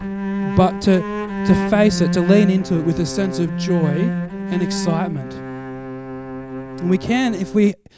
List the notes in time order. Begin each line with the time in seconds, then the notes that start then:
0.00 G3
0.87 G#3
1.29 G3
1.73 F3
2.59 C3
3.45 F3
4.29 G3
5.14 C3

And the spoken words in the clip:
but to, to face it, to lean into it with a sense of joy and excitement? And we can if we